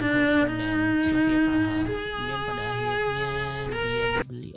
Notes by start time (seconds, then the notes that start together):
0.00 D4
0.47 D#4
1.85 G#4
3.72 A#4